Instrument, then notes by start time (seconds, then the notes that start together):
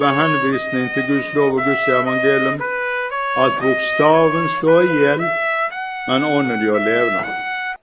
trumpet
0.00 C#5
0.51 D#5
1.56 E5
2.05 D#5
2.59 B4
3.10 C#5
3.60 D#5
4.12 C#5
4.67 B4
5.18 E5
5.70 F#5
6.73 E5
7.23 F#5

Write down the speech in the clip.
med henvisning til Guds lov og Guds evangelium at bokstaven slår i hjel, men ånden gjør levende.